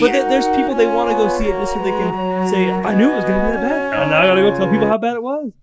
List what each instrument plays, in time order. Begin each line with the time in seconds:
0.00 cello D#4, saxophone F#4, horn A#4, flute F#5
0.67 cello C#4, saxophone F4, horn C#5, flute G#5
1.06 cello B3
1.44 cello A#3, saxophone F#4, flute A#5
1.77 cello G#3, horn B4
2.13 cello F#3, horn C#5
2.50 horn A#4
2.83 cello B3, horn D#5, flute G#5
3.53 cello C#4, horn C#5
3.90 saxophone D#4
4.24 cello C#3, saxophone F4
4.60 horn B4